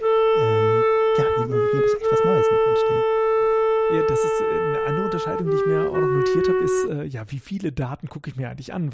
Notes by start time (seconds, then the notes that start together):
0.00 A4
1.48 G#4
2.00 A4
5.44 G4
5.91 F#4